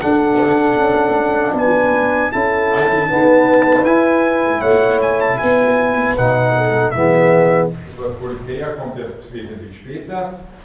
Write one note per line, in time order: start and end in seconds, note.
0.00 2.32 D4
0.00 0.78 D4
0.00 1.54 A4
0.00 1.55 F#5
0.78 1.53 C#4
1.53 2.30 B3
1.53 2.31 B4
1.53 2.32 G#5
2.32 3.11 C#4
2.32 3.07 E4
2.32 3.09 A4
2.32 3.84 A5
3.07 3.84 B3
3.07 3.84 D#4
3.07 4.59 B4
3.84 4.61 E4
3.84 6.16 E4
3.84 4.61 G#5
4.59 5.39 A3
4.59 5.36 C#5
4.59 4.99 F#5
5.01 5.20 G#5
5.20 5.37 A5
5.37 6.17 B3
5.37 6.55 B4
5.37 6.14 G#5
6.17 6.94 B2
6.17 6.94 D#4
6.17 6.90 F#5
6.57 6.95 A4
6.90 7.72 E3
6.90 7.71 B3
6.90 7.67 E5
6.97 7.74 G#4